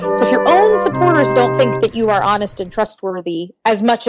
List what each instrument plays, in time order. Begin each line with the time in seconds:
0.00 tuba G3, trombone D4, horn B4, trumpet D5
0.47 trombone D#4
0.71 trombone F4
0.90 tuba C3, trombone D#4, horn G4, trumpet C5